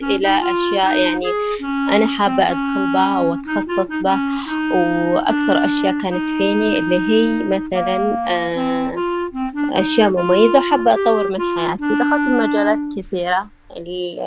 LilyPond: \new Staff \with { instrumentName = "clarinet" } { \time 4/4 \tempo 4 = 148 cis'8 dis'8 f'4 dis'4 gis'4 | cis'4. c'8 cis'2~ | cis'8 dis'8 f'8 dis'8 cis'4 dis'4~ | dis'4 d'2 dis'4~ |
dis'2. ais4~ | ais4 c'4 f'4 c'8 d'8 | dis'4 f'2 g'4 | f'4 d'2. | }